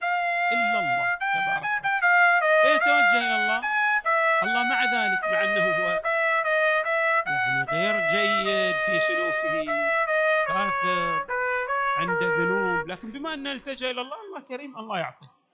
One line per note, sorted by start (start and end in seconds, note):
0.01 1.20 F5
1.20 1.60 G5
1.61 1.82 G#5
1.83 2.01 G5
2.01 2.41 F5
2.41 2.80 D#5
2.80 3.20 F5
3.20 3.60 F#5
3.61 4.02 G#5
4.04 4.44 E5
4.44 5.22 F#5
5.22 6.02 D#5
6.03 6.43 E5
6.43 6.84 D#5
6.84 7.24 E5
7.25 7.65 F#5
7.67 8.44 E5
8.44 9.65 D#5
9.66 10.06 E5
10.06 10.46 D#5
10.46 11.26 C#5
11.29 11.67 B4
11.67 12.07 C#5
12.07 12.88 A#4